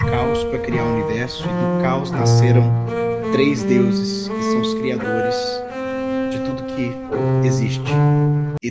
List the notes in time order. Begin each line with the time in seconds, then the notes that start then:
0.01 A#3
0.72 D#3
1.43 F3
2.16 A#2
2.87 A#3
3.22 A3
3.57 G3
4.29 A3
5.02 B3
5.70 C4
7.15 C3
7.87 D3